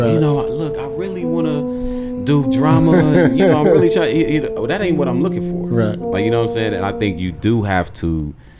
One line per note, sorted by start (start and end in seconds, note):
0.00 1.20 A3
1.20 2.40 B3
2.40 3.59 C4
3.59 4.79 A3
4.79 5.99 F3
6.00 7.20 A#3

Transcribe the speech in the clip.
Right. you know, look, I really want to do drama, and, you know, I'm really trying. You know, that ain't what I'm looking for. Right. Like you know what I'm saying? And I think you do have to